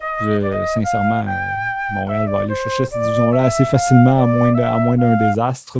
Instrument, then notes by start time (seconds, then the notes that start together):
flute
0.00 D#5
0.42 D5
0.51 D#5
0.83 F5
1.25 G5
2.07 E5
2.26 D5
2.48 C5
2.91 D5
3.32 E5
3.73 F5
4.15 D5
4.54 E5
4.97 F5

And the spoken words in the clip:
sincèrement, euh, Montréal va aller chercher cette division-là assez facilement à moins d'un désastre.